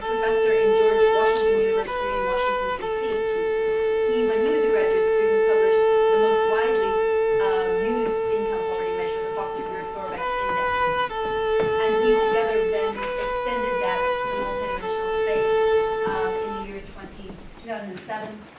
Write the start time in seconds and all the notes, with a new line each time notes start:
0.00 A4
1.86 B4
2.81 A4
10.17 B4
11.09 A4
12.95 B4
14.80 A4